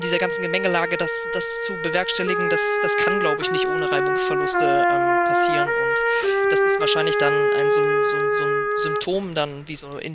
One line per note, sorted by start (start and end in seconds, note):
0.00 2.26 A#4
2.26 3.40 G#4
3.41 4.53 F#4
4.53 5.66 F4
5.66 6.23 A#4
6.23 6.80 G4
6.80 9.06 G#4